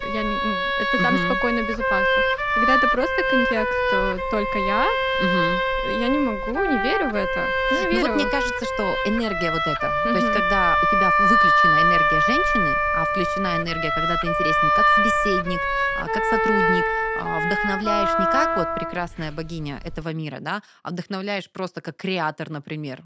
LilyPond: \new Staff \with { instrumentName = "oboe" } { \time 4/4 \tempo 4 = 101 cis''2. c''4 | d''4 c''4 b'4 c''4~ | c''2. g'4 | c''4. b'4 c''4 e''8~ |
e''8 d''2.~ d''8~ | d''2. e''4 | d''2 cis''4 a'4~ | a'4 gis'4 e'2 | }